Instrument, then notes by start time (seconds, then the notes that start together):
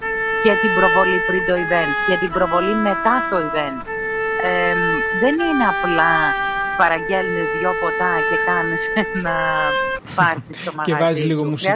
oboe
0.01 A4
1.54 G#4
2.30 E4
3.86 A4
5.37 G4
6.94 A4
9.25 C5